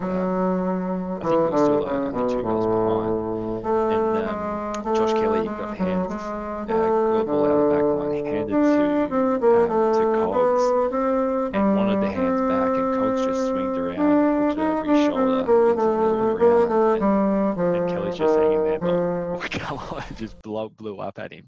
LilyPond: \new Staff \with { instrumentName = "bassoon" } { \time 4/4 \tempo 4 = 99 fis2 e8 d8 cis8 b,8 | a,2 a4 gis4 | a4 gis8 fis8 gis4 a4 | d2 d'4 c'8 ais8 |
a4 b4 c'4 g4 | c'2. d'4 | dis'8 d'8 c'8 ais8 a4 ais8 a8 | g4 f4 dis4 f4 | }